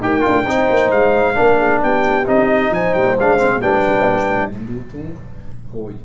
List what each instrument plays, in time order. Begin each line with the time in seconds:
0.00 tuba D#4, trombone G4, horn A#4, trumpet G5
0.20 tuba D4, trombone F4
0.46 tuba C4, trombone D#4, horn C5
0.70 tuba A#3
0.91 tuba G#3, trumpet F5
1.34 tuba A#3, trombone D4, horn A#4
1.57 horn G#4
1.82 tuba B3, horn G4, trumpet G5
2.27 tuba C4, trombone D#4, trumpet D#5
2.70 tuba F3, horn C5, trumpet G#5
2.94 tuba G3, trumpet G5
3.19 tuba G#3, trombone D4, trumpet F5
3.38 trombone C4
3.61 tuba G3, trombone D4, horn B4, trumpet G5